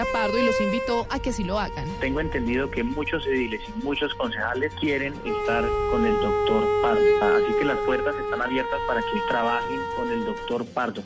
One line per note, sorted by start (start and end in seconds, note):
0.01 1.04 C5
1.04 5.25 A#4
5.25 8.41 G#4
8.43 10.53 A#4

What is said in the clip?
a Pardo y los invitó a que así lo hagan. Tengo entendido que muchos ediles y muchos concejales quieren estar con el doctor Pardo. Así que las puertas están abiertas para que trabajen con el doctor Pardo.